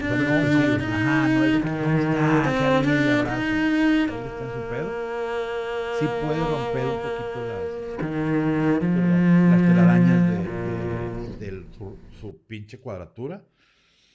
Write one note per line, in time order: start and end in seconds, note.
0.00 0.79 D4
0.79 1.61 D#4
1.63 2.44 D#3
2.44 2.84 C4
2.84 3.25 D4
3.28 4.08 D#4
4.08 7.99 A#3
8.01 8.81 D#3
8.81 10.45 F3
10.46 11.28 A#2